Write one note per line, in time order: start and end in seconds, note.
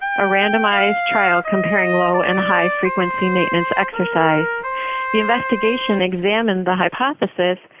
0.00 0.71 G5
0.71 1.43 F5
1.44 2.13 D#5
2.13 2.84 D5
2.84 3.91 C5
3.92 4.63 A#4
4.63 6.06 C5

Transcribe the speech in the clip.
a randomized trial comparing low and high frequency maintenance exercise. The investigation examined the hypothesis